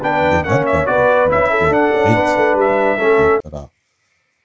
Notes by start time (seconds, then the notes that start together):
0.00 B3 D4 B4 G5
0.43 A#3 C#4 C#5 F#5
0.65 E5
0.85 B3 F#4 B4 D5
1.28 C#4 E4 E5
1.50 A4
1.68 D4 F#5
1.93 C#4
2.14 B3 B4
2.35 A3
2.54 G3
2.60 E5
2.97 A3 C#4 A4